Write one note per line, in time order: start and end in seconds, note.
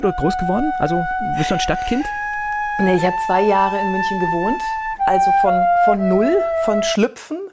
0.00 1.99 F#5
1.99 2.96 G#5
2.96 4.96 A5
4.98 5.45 G5
5.45 5.95 F5
5.97 6.95 E5